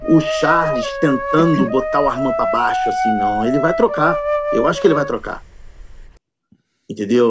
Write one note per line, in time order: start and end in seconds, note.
0.00 0.82 D#5
0.82 1.67 C#5
1.67 2.11 D#5
2.14 2.57 E5
2.57 3.43 F#5
3.43 3.87 E5
3.87 4.72 D5
4.72 5.16 C#5